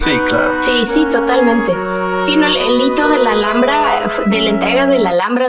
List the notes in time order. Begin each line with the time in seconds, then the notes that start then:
0.00 B3 D#4 F#4 B4
0.86 A#3 C#4 C#5
1.28 G#4
1.70 F#3 F#4 A#4
2.56 B3 B4 D#5
3.01 A#3
3.41 G#3 G#4 E5
4.27 F#3 C#4 A#4